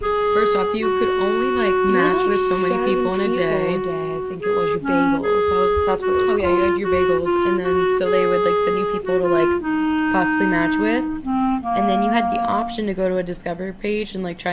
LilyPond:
\new Staff \with { instrumentName = "clarinet" } { \time 4/4 \tempo 4 = 150 gis'2 fis'2~ | fis'1~ | fis'2. gis'4 | cis'4 gis'2 fis'4 |
f'4 fis'4 f'4 fis'4 | gis'2~ gis'8 fis'8 f'4 | dis'1 | c'4 ais2. | }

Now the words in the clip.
First off, you could only like You match like, with so many people in a people day. Day, I think it was your bagels. That was that's what it was. Oh yeah, you had your bagels, and then so they would like send you people to like possibly match with, and then you had the option to go to a discover page and like try